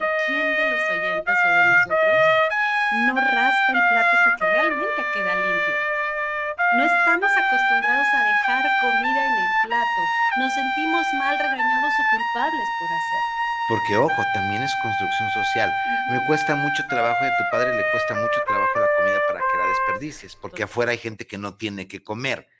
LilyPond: \new Staff \with { instrumentName = "trumpet" } { \time 4/4 \tempo 4 = 96 dis''2 f''4 dis''4 | gis''4 g''4 f''4 dis''8 d''8~ | d''2~ d''8 f''4 g''8~ | g''8 gis''4 g''4 a''4 ais''8~ |
ais''8 g''2 a''4 ais''8~ | ais''2~ ais''8 g''4.~ | g''2. f''4 | dis''4 d''8 c''8 d''4 c''4 | }